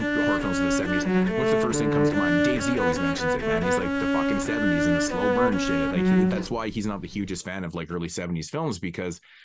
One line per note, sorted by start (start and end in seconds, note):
0.00 0.41 D4
0.41 0.84 C#4
0.86 1.05 D4
1.05 1.26 F#3
1.28 1.70 A3
1.72 2.13 D3
2.13 2.55 D4
2.58 2.77 C#4
2.77 2.96 B3
2.96 3.17 C#4
3.18 3.39 B3
3.40 3.62 A3
3.62 3.82 B3
3.82 4.45 C#4
4.46 5.10 D4
5.10 5.52 B3
5.52 5.94 C#4
5.94 6.37 F#3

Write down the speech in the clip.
horror films with the 70s what's the first thing that comes to mind? Dave z always mentions it man. He's like the fucking 70s and the slow burn shit. It like that's why he's not the hugest fan of like early 70s films because